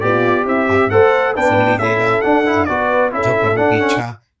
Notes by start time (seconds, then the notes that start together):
0.00 B3 F4 G4 D5
0.45 C4 E4 E5
0.68 G4
0.89 A3 A4 C5 F#5
1.33 B3 D4 B4 G5
1.77 C#4 E4 A4 E5
2.21 D4 F#5
2.45 E4
2.65 B3 F#4 B4 D5
3.11 C#4 E4 A4 E5
3.56 D4 F#5
3.79 C#4